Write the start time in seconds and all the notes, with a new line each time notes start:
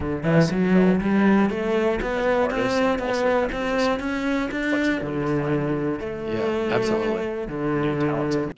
0.00 D3
0.23 E3
0.50 F#3
1.00 G3
1.50 A3
2.01 B3
2.50 C4
2.99 B3
3.52 C4
3.99 C#4
4.51 D4
5.01 D3
5.99 A3
7.48 D3